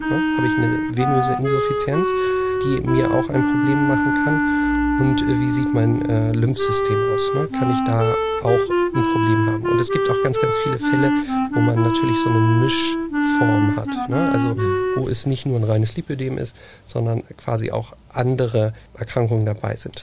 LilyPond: \new Staff \with { instrumentName = "clarinet" } { \time 4/4 \tempo 4 = 128 dis'2 b4 gis'4 | fis'2 e'4 d'4~ | d'1~ | d'2 g'2 |
c'4 a'4 g'8 f'8 e'4~ | e'8 f'8 g'4 a'4 d'4 | c'8 d'8 e'2. | d'4. cis'16 b16 cis'4 fis'4 | }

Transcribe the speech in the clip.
Ne? Habe ich eine venöse Insuffizienz, die mir auch ein Problem machen kann? Und äh, wie sieht mein äh, Lymphsystem aus? Ne? Kann ich da auch ein Problem haben? Und es gibt auch ganz, ganz viele Fälle, wo man natürlich so eine Misch Form hat. Ne? Also mhm. wo es nicht nur ein reines Lipödem ist, sondern quasi auch andere Erkrankungen dabei sind.